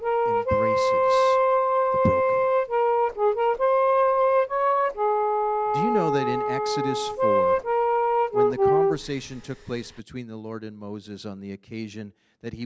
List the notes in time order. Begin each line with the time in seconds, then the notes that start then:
0.00 A#4
0.45 C5
2.67 A#4
3.15 G#4
3.34 A#4
3.58 C5
4.47 C#5
4.94 G#4
7.17 C5
7.63 A#4
8.30 G#4
8.53 G4